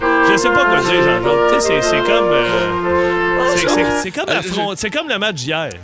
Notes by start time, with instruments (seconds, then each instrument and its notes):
0.00 bassoon A#3, clarinet E4, oboe G4, flute C5
0.40 clarinet F4, oboe F4
0.62 bassoon A3
0.81 bassoon F3, oboe A4
1.21 bassoon A#3, oboe A#4, flute D5
1.61 clarinet G4, oboe C5, flute D#5
1.80 bassoon A3, clarinet F4
2.03 bassoon A#3, flute D5
2.22 oboe A#4
2.44 bassoon F3, flute C5
2.82 oboe A4
3.63 bassoon D4, oboe A#4, flute G#5